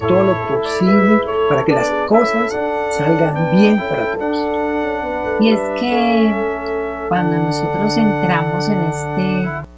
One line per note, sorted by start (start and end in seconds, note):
0.00 0.41 A2
0.00 1.66 E4
0.00 0.80 A4
0.00 0.61 C#5
0.42 0.84 A3
0.64 0.85 D5
0.85 1.24 G#3
0.85 1.27 B4
0.85 1.26 E5
1.24 1.66 A3
1.24 1.87 A4
1.24 1.68 C#5
1.66 2.09 B3
1.66 2.08 D4
1.66 2.12 D5
1.87 2.08 G#4
2.09 2.51 C#4
2.09 2.51 E4
2.09 3.37 A4
2.09 2.50 E5
2.50 3.76 D4
2.50 2.96 D4
2.50 3.34 F#5
2.96 3.33 C#4
3.33 3.75 B3
3.33 3.78 B4
3.33 4.18 G5
3.76 4.19 C#4
3.76 4.18 E4
3.76 5.02 A4
4.19 4.82 D4
4.19 5.87 D4
4.19 5.45 F#5
4.82 5.02 C#4
5.02 5.23 B3
5.02 5.86 B4
5.24 5.44 A3
5.44 5.86 G3
5.44 7.13 E5
5.87 7.13 A3
5.87 7.13 C#4
5.87 9.65 A4
7.13 9.65 D3
7.13 9.43 D4
7.13 9.65 F#5
9.43 9.64 E4